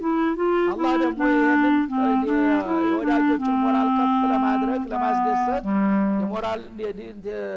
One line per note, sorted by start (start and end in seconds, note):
0.00 0.35 E4
0.35 0.73 F4
0.75 1.12 E4
1.16 1.88 D4
1.88 2.25 C4
2.25 2.62 D4
2.65 3.00 E4
3.00 3.38 D4
3.38 4.88 C4
4.88 5.60 B3
5.60 6.35 G3